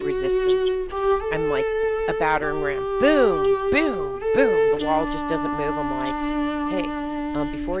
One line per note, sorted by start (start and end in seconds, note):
0.00 0.87 F#4
0.90 1.20 G4
1.20 2.40 A4
2.42 4.21 G4
4.21 4.79 A4
4.79 7.79 D4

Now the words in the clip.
resistance. I'm like a battering ram. Boom, boom, boom. The wall just doesn't move. I'm like, hey, um, before